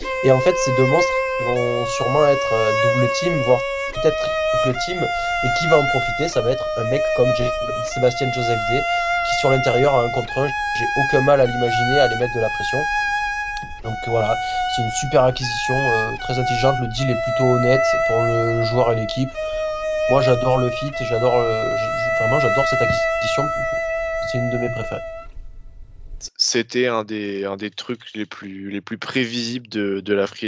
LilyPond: \new Staff \with { instrumentName = "violin" } { \time 4/4 \tempo 4 = 76 c''2 cis''2~ | cis''4 dis''4 f''2 | dis''2 f''2~ | f''4 gis''4. fis''4 gis''8~ |
gis''4. fis''2 gis''8~ | gis''8 fis''4 e''2~ e''8~ | e''8 dis''2 e''4.~ | e''1 | }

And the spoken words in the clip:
Et en fait, ces deux monstres vont sûrement être euh, double team, voire peut-être triple team. Et qui va en profiter? Ça va être un mec comme Sébastien Joseph D, qui sur l'intérieur a un contre un. J'ai aucun mal à l'imaginer, à les mettre de la pression. Donc voilà, c'est une super acquisition, euh, très intelligente. Le deal est plutôt honnête pour le joueur et l'équipe. Moi, j'adore le fit, j'adore vraiment, j'adore cette acquisition. C'est une de mes préférées. C'était un des, un des trucs les plus, les plus prévisibles de, de la free